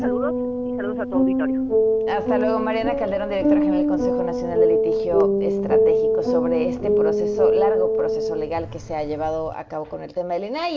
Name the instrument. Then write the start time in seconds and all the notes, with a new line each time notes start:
tuba
0.00 B3
1.13 C4
1.69 A3
2.25 B3
2.83 C#4
3.41 D4
3.98 B3
4.53 A3
5.11 G3
5.68 A3
6.24 B3
6.82 G#3
7.35 A3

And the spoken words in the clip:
Saludos y saludos a tu auditorio. Hasta luego, Mariana Calderón, directora general del Consejo Nacional de Litigio Estratégico, sobre este proceso, largo proceso legal que se ha llevado a cabo con el tema del INAI.